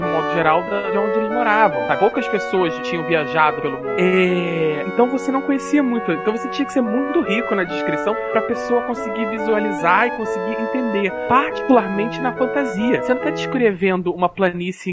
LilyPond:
<<
  \new Staff \with { instrumentName = "trumpet" } { \time 4/4 \tempo 4 = 141 d''4 e''2 fis''4 | g''4 fis''4 dis''2~ | dis''4 e''4 fis''2~ | fis''4 cis''2. |
d''4 e''4 fis''4 e''4 | d''4 e''4 fis''4 gis''4 | a''2 fis''4 gis''4~ | gis''4 fis''4. e''4. | }
  \new Staff \with { instrumentName = "horn" } { \time 4/4 a'4. b'8 cis''4 d''4~ | d''4 cis''4 b'2~ | b'2 ais'2~ | ais'1 |
b'4 cis''4 d''4 cis''4 | b'4 a'2 b'4 | cis''2 b'4. a'8 | b'8 gis'8 cis''4 b'2 | }
  \new Staff \with { instrumentName = "trombone" } { \time 4/4 fis'4 e'4 a'2 | d'8 e'8 fis'2.~ | fis'4 gis'4 cis'2~ | cis'2 fis'2~ |
fis'4 g'4 a'4. g'8 | fis'4 e'4 d'2 | e'2 dis'4 e'4~ | e'2 dis'4 gis'4 | }
  \new Staff \with { instrumentName = "tuba" } { \time 4/4 d'4 cis'4 a4 d'4 | b4 ais4 b2 | ais4 gis4 fis2~ | fis1 |
b4 a8 g8 d'4 a4 | b4 cis'4 d'4 b4 | a2 b8 a8 gis8 fis8 | e4 a4 b4 e4 | }
>>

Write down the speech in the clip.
um modo geral, da- de onde eles moravam. sabe? Poucas pessoas tinham viajado pelo mundo. É, então você não conhecia muito. Então você tinha que ser muito rico na descrição pra pessoa conseguir visualizar e conseguir entender. Particularmente na fantasia. Você não tá descrevendo uma planície